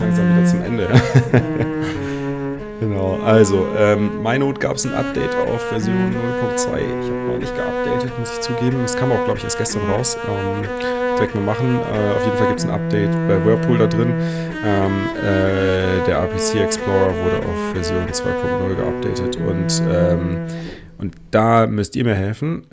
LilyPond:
\new Staff \with { instrumentName = "cello" } { \time 4/4 \tempo 4 = 93 f4 ais4 dis4 cis4 | gis2.~ gis8 cis'8 | b8 ais8 fis8 b4 b,4 b8~ | b8 ais4 b4 ais8 gis8 ais8~ |
ais8 b4 ais4 b4 e8~ | e2~ e8 dis'8 e'8 dis'8 | cis'8 b8 a4 b8 a8 gis8 a8 | b4 b,4 e2 | }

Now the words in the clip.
langsam wieder zum Ende. Ja. genau, also ähm, MyNote gab es ein Update auf Version 0.2. Ich habe noch nicht geupdatet, muss ich zugeben. Das kam auch, glaube ich, erst gestern raus. Ähm, direkt mal machen. Äh, auf jeden Fall gibt es ein Update bei Whirlpool da drin. Ähm, äh, der RPC Explorer wurde auf Version 2.0 geupdatet und ähm, und da müsst ihr mir helfen.